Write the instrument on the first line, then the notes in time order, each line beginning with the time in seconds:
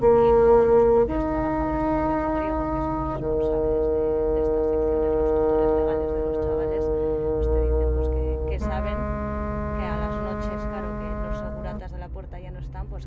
bassoon
0.00 A#3
1.06 D#4
3.19 D#3
8.60 G#3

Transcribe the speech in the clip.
Y luego los propios trabajadores del gobierno griego, que son los responsables de, estas secciones, los tutores legales de los chavales, pues te dicen pues que, que saben que a las noches, claro, que los seguratas de la puerta ya no están, pues